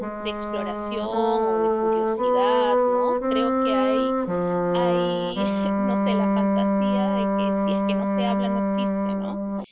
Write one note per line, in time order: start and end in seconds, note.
0.00 1.07 G#3
1.11 2.16 A3
2.16 3.20 B3
3.20 4.26 C4
4.26 5.33 F3
5.34 9.63 G3